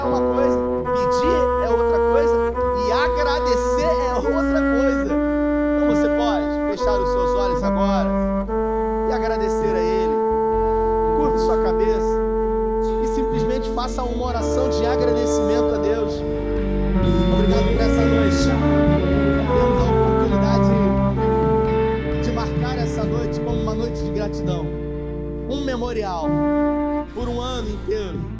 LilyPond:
\new Staff \with { instrumentName = "bassoon" } { \time 4/4 \tempo 4 = 71 b,4 b4 ais4 b4~ | b4 cis'4 d'2 | b4 g4 a2~ | a1~ |
a4 d2. | fis4 cis'4 d'8 cis'8 b8 a8 | g4 a4 d2~ | d2. d'4 | }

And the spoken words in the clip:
é uma coisa, pedir é outra coisa e agradecer é outra coisa. Então você pode fechar os seus olhos agora e agradecer a Ele. Curve sua cabeça e simplesmente faça uma oração de agradecimento a Deus. Obrigado por essa noite. De marcar essa noite como uma noite de gratidão. Um memorial por um ano inteiro,